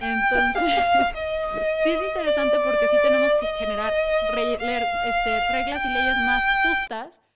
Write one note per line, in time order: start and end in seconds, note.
0.00 0.55 G5
0.55 1.12 F5
1.14 2.26 D#5
2.26 3.41 D5
3.41 4.56 D#5
4.59 5.74 F5
5.74 6.88 G5